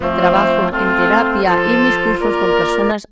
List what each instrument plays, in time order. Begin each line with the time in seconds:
0.00 bassoon F3, clarinet A3, oboe C4, flute F4
0.70 bassoon A3, clarinet C4, oboe F4, flute C5
1.45 bassoon F3, clarinet F4, oboe A4
2.20 bassoon A#3, oboe A#4, flute D5